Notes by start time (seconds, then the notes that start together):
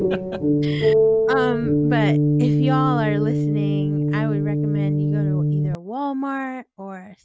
0.00 F#3
0.40 D3
0.80 A3
1.62 D3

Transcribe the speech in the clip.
Um, but if y'all are listening, I would recommend you go to either Walmart or